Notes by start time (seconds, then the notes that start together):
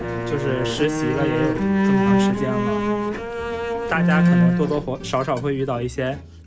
0.00 A#2
0.77 D#3
1.58 G3
2.33 G#3
3.17 A#3
3.93 F3